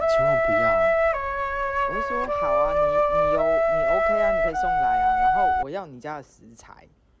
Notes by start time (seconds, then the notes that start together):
0.00 E5
1.13 C#5
2.26 D5
3.37 E5
4.51 F#5